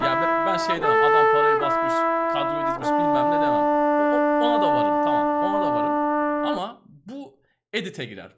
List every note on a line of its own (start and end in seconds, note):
0.00 0.79 E4
0.82 1.61 A4
1.61 2.81 E4
2.81 6.59 D4